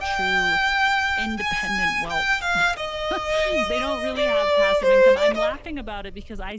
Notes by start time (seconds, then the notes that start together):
0.00 G5
1.37 G#5
2.09 G5
2.41 F5
2.76 D#5
4.16 D5
4.82 C5
5.17 D5
5.34 D#5